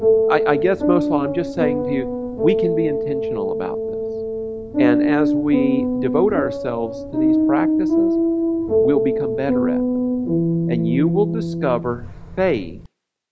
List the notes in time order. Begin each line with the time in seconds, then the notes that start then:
0.00 A3
0.80 D4
1.18 C#4
1.59 B3
2.37 A3
4.73 D4
5.51 B3
6.33 C#4
7.13 D#4
7.88 E4
8.68 A3
9.47 B3
10.26 E3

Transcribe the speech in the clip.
I, I guess most of all, I'm just saying to you, we can be intentional about this. And as we devote ourselves to these practices, we'll become better at them. And you will discover faith